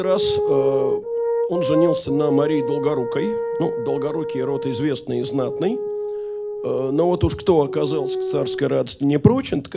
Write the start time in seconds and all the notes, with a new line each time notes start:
0.00 G#4
1.02 A#4
1.51 C5
2.05 A#4
5.09 G#4
7.62 F#4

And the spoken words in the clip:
раз э, он женился на Марии Долгорукой. Ну, Долгорукий род известный и знатный. Э, но вот уж кто оказался к царской радости не прочен, так